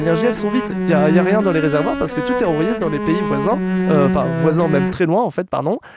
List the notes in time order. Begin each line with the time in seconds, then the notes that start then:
0.00 A3
0.38 G#3
0.70 F#3
1.40 C#4
2.09 B3
2.46 A3
2.83 G#3
3.50 F#3
4.22 E3
4.61 F#3